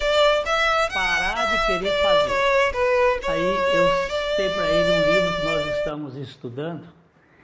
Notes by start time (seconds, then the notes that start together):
0.00 D5
0.45 E5
0.89 F#5
1.35 E5
1.84 D5
2.27 C#5
2.73 B4
3.22 C#5
4.09 D5